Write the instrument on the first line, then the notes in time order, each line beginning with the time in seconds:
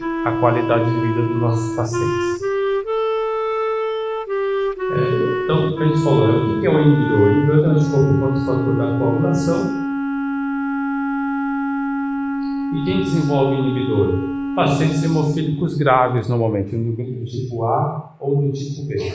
clarinet
0.00 E4
1.90 F4
2.39 G4
2.84 A4
4.26 G4
4.76 F#4
5.72 E4
6.66 D4
7.62 C#4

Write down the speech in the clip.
a qualidade de vida dos nossos pacientes. É, então, o que a gente falou, é, o que é o inibidor? O inibidor é um anticorpo da coagulação. E quem desenvolve inibidor? Pacientes hemofílicos graves, normalmente, no do tipo A ou do tipo B.